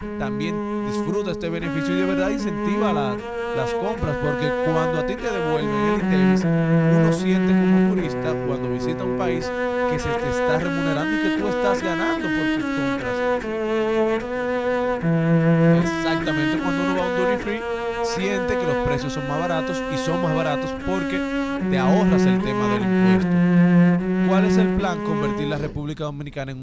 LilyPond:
\new Staff \with { instrumentName = "cello" } { \time 4/4 \tempo 4 = 75 gis2 cis'4 gis4 | ais4 b4. ais8 gis8 fis8 | e4 fis4 b,4.~ b,16 b16~ | b8 ais16 b8 cis'8 dis'8 b8 e'8 dis'8 cis'16~ |
cis'16 b8 a4 b4 e4 e'16~ | e'16 dis'8 cis'8 b8 ais4 b4 c'16~ | c'2 cis'4 fis4 | gis8 fis8 f4 fis4 gis4 | }